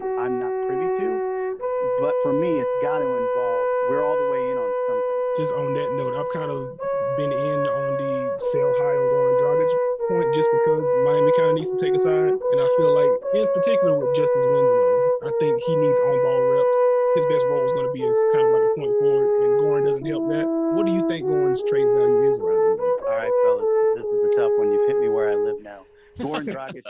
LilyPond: \new Staff \with { instrumentName = "horn" } { \time 4/4 \tempo 4 = 75 fis'2 b'2~ | b'1~ | b'8 cis''2 b'4.~ | b'8 ais'4 b'4 fis'4 b'8~ |
b'8 cis''4 b'4. ais'8 b'8~ | b'2~ b'8 a'4 gis'8~ | gis'4 e'4. fis'8 gis'4 | a'8 b'16 cis''16 b'8 a'8 gis'2 | }